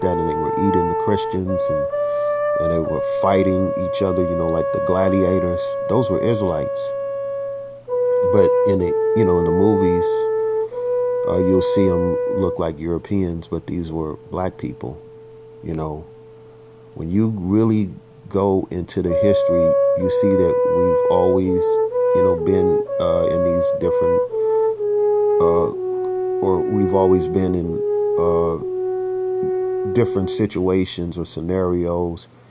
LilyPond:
\new Staff \with { instrumentName = "horn" } { \time 4/4 \tempo 4 = 63 a'4. cis''8 d''4 cis''4~ | cis''1~ | cis''16 b'4 a'2 b'8.~ | b'4~ b'16 a'2~ a'8.~ |
a'1 | cis''4 b'4. a'8 b'8 gis'8 | cis''4 b'8 a'8 gis'4 fis'4~ | fis'4 gis'4 fis'2 | }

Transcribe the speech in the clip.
that, and they were eating the Christians and and they were fighting each other, you know, like the gladiators. Those were Israelites. But in the you know in the movies, uh, you'll see them look like Europeans, but these were black people. You know, when you really go into the history, you see that we've always, you know, been uh, in these different, uh, or we've always been in uh, different situations or scenarios